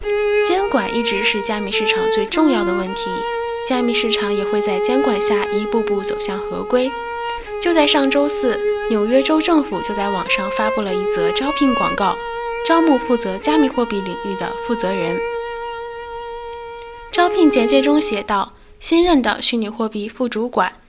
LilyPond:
\new Staff \with { instrumentName = "violin" } { \time 4/4 \tempo 4 = 105 gis'4 ais'2 a'4 | f'4 ais'4. gis'4.~ | gis'1 | ais'4 gis'2.~ |
gis'4 ais'4 c''4 gis'4 | cis''4 ais'2~ ais'8 a'8 | ais'1~ | ais'2 gis'2 | }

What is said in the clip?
监管一直是加密市场最重要的问题，加密市场也会在监管下一步步走向合规。就在上周四，纽约州政府就在网上发布了一则招聘广告，招募负责加密货币领域的负责人。招聘简介中写道：“新任的虚拟货币副主管